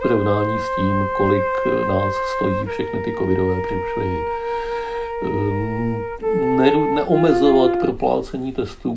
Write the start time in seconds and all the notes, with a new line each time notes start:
0.00 C5
2.65 A#4
6.21 A4
7.06 F4